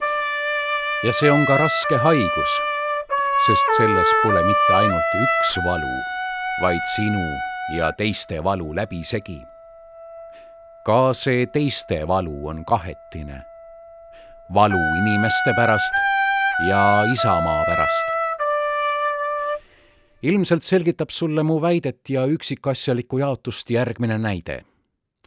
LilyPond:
\new Staff \with { instrumentName = "trumpet" } { \time 4/4 \tempo 4 = 98 d''2 e''4 d''4~ | d''4 cis''4 a'4 d''4 | e''4 fis''2.~ | fis''4 e''2.~ |
e''1~ | e''1 | fis''2 g''4 fis''4 | e''2 d''2 | }